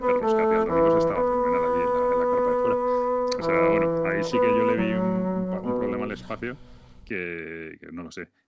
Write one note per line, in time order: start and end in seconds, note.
0.00 0.21 B3
0.21 0.66 A3
0.68 1.13 E3
1.13 3.39 B3
3.39 4.29 E3
4.30 4.75 B3
4.76 5.61 F#3
5.61 6.07 B2